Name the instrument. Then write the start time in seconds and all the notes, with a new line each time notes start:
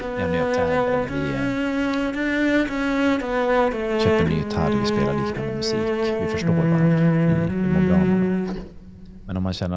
cello
0.00 B3
1.08 C#4
2.13 D4
2.68 C#4
3.20 B3
3.72 A3
4.28 G#3
5.36 A3
6.41 E3
7.48 F#3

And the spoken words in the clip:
vi har nya kläder eller vi eh, köper en ny gitarr, vi spelar liknande musik. Vi förstår varandra, Mm. vi mår bra med varandra. Men om man känner